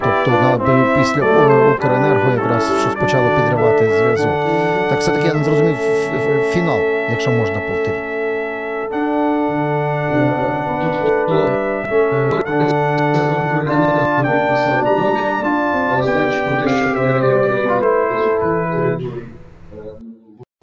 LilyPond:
<<
  \new Staff \with { instrumentName = "trumpet" } { \time 4/4 \tempo 4 = 101 d''4 e''4 d''8 c''8 b'4 | a'4 d''4 e''4 fis''4~ | fis''4 e''2.~ | e''2. fis''4~ |
fis''2. e''4~ | e''4 fis''2 a''4 | g''4 ais''4 a''4 g''4 | f''8 e''8 d''4 c''4 b'4 | }
  \new Staff \with { instrumentName = "horn" } { \time 4/4 g'8 f'8 e'4 a'4 g'8. fis'16 | e'4 fis'4 a'2~ | a'1~ | a'1~ |
a'2 b'2 | a'2. d''4~ | d''1~ | d''8 c''4 b'4 a'4 gis'8 | }
  \new Staff \with { instrumentName = "trombone" } { \time 4/4 e'8 d'8 c'4 a4 d'4 | cis'4 d'4. cis'8 d'4~ | d'4 cis'2.~ | cis'2. d'4~ |
d'1 | cis'4 d'2 f'4 | d'2 f'4 g'4~ | g'4.~ g'16 f'16 e'2 | }
  \new Staff \with { instrumentName = "tuba" } { \time 4/4 b4 c'4 fis4 g4~ | g16 a16 g8 fis8 d8 a4 d8 e8 | fis8 d8 a2.~ | a2. d'4 |
d4 d'8 cis'8 b8 a8 g4 | a4 d2 d'4 | ais4 g4 d'8 c'8 b4 | c'4 g4 a4 e4 | }
>>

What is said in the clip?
Тобто на, після е, Укренерго якраз щось почало підривати зв'язок. Так все-таки я не зрозумів фінал, якщо можна повторити. Е, Тобто е, про Укренерго підписало довідку, значить про те, що енергія приїхала з територій в